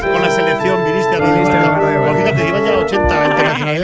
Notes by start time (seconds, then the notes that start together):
0.00 G3 E4 A#4 G5
0.59 C#3 A4 A5
1.16 D3 D4 F5
1.74 G3 A#4 E5
2.33 A3 C#4 A4
2.63 A#3
2.91 D4 F4 D5
3.23 G4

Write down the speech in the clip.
con la selección, viniste a Radio viniste Pues fíjate, llevas ya 80 internacionales.